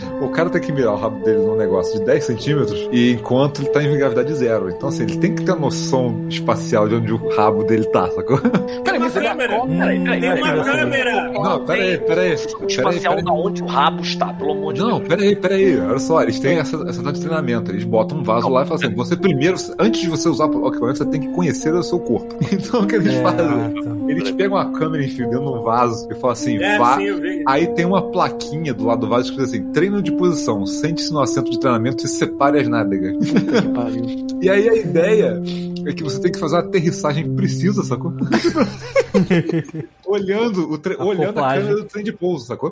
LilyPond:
\new Staff \with { instrumentName = "tuba" } { \time 4/4 \tempo 4 = 50 c'4 a4 gis4 a4 | e2 a4 b4 | c'4 b4 a8 g8 f4 | g4 c'4 f2 |
f'8 e'8 d'8 c'8 ais4 dis'8 d'8 | c'4 ais4 d'4 ais4 | c'4 d'4 e'4 d'4 | c'4 f4 g4 c4 | }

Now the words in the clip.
o cara tem que mirar o rabo dele num negócio de 10 centímetros e enquanto ele tá em gravidade zero. Então, assim, ele tem que ter a noção espacial de onde o rabo dele tá, sacou? Peraí, mas ele câmera. Acopla Peraí, peraí, Tem uma câmera! Não, peraí, peraí. Peraí, Espacial peraí. da onde o rabo está, pelo amor de Não, Deus. peraí, peraí. Olha só, eles têm essa, essa data de treinamento. Eles botam um vaso lá e falam assim: você primeiro, antes de você usar o equipamento, você tem que conhecer o seu corpo. Então o que eles É, fazem? então. Eles pegam a câmera e enfiam dentro de um vaso e falam assim: É, vá. Aí tem uma plaquinha do lado do vaso escrito assim: treino de posição, sente-se no assento de treinamento e separe as nádegas. Puta que pariu. E aí a ideia é que você tem que fazer uma aterrissagem precisa, sacou? olhando, o tre- olhando a câmera do trem de pouso, sacou?